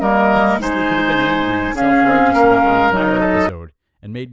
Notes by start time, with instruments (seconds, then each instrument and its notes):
0.00 bassoon G3, clarinet A#3, oboe A#4, flute D#5
0.59 bassoon G#3, clarinet D#4, oboe C5, flute G#5
1.73 bassoon C#4, clarinet C#4, oboe G#4, flute F5
2.05 bassoon C4
2.33 bassoon A#3, oboe A#4
2.63 bassoon G#3
2.91 bassoon F#3, clarinet D#4, flute D#5
3.20 oboe A4